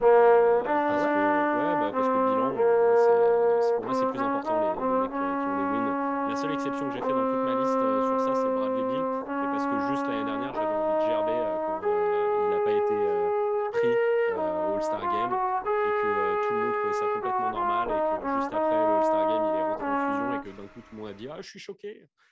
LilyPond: \new Staff \with { instrumentName = "trombone" } { \time 4/4 \tempo 4 = 94 ais4 d'2 c'4 | ais2 c'8 cis'8 dis'8 c'8 | cis'2. c'4~ | c'2~ c'8 cis'4.~ |
cis'8 dis'2 gis'4.~ | gis'4. ais'4 dis'4 f'8 | fis'8 gis'2~ gis'8 fis'8 f'8 | dis'8 cis'8 dis'2 cis'4 | }